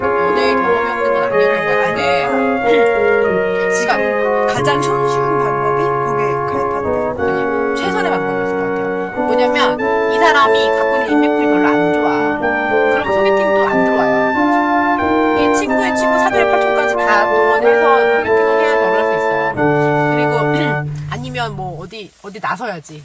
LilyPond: <<
  \new Staff \with { instrumentName = "trumpet" } { \time 4/4 \tempo 4 = 92 cis''2 dis''4 f''4~ | f''4 dis''2 cis''4~ | cis''2. fis''4~ | fis''2. a''4~ |
a''4 fis''2 g''4 | ais''4 a''2 g''4 | a''4 g''4 a''4 g''4 | a''2 fis''2 | }
  \new Staff \with { instrumentName = "horn" } { \time 4/4 gis'4 ais'8 cis''4 c''8 cis''4~ | cis''2 c''4 gis'4~ | gis'2. fis'8 gis'8 | ais'2 b'4 a'4 |
cis''4 a'2 ais'8 c''8 | d''4 dis''4 f''4 ais'4 | dis''4 d''2. | cis''2 a'2 | }
  \new Staff \with { instrumentName = "trombone" } { \time 4/4 f'2 gis'2 | ais'2 gis'8 fis'8 f'4~ | f'2~ f'8 dis'8 cis'4~ | cis'2 d'4 e'4~ |
e'4 d'2. | g'2 f'2 | dis'8 f'8 g'4 f'4 ais'4 | e'2 d'2 | }
  \new Staff \with { instrumentName = "tuba" } { \time 4/4 cis'8 c'8 ais4 gis4 cis'8 c'8 | ais8 gis8 fis4 gis4 cis4~ | cis2 cis'8 b8 ais4 | fis2 b4 cis'4 |
a4 d'2 ais8 a8 | g4 c'4 d'4 dis'8 d'8 | c'4 ais4. a8 ais4 | a2 d2 | }
>>